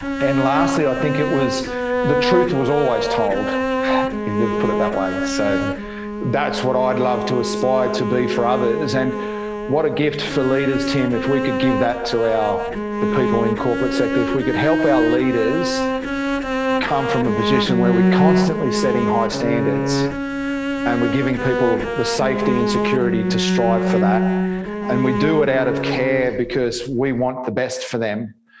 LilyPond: \new Staff \with { instrumentName = "cello" } { \time 4/4 \tempo 4 = 73 cis'4 c'4 b4 ais4 | c'4 gis4 cis'4 gis4~ | gis1~ | gis8 cis'4 c'4 ais4 gis8~ |
gis8 cis'4 dis'4 c'4 cis'8 | c'8 ais8 gis8 fis4 gis4 cis8~ | cis8 cis'4. b8 ais8 gis4 | fis2 gis4 cis4 | }